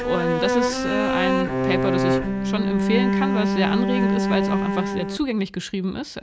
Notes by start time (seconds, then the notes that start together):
0.00 B3
0.72 C4
1.47 C3
2.22 G3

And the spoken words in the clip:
Und das ist äh, ein Paper, das ich schon empfehlen kann, weil es sehr anregend ist, weil es auch einfach sehr zugänglich geschrieben ist.